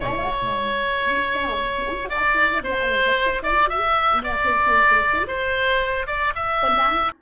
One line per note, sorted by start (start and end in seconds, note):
0.00 2.09 C#5
2.09 2.61 D5
2.63 3.42 C5
3.43 3.69 D5
3.69 4.22 E5
4.23 5.27 D5
5.27 6.06 C5
6.06 6.33 D5
6.35 7.12 E5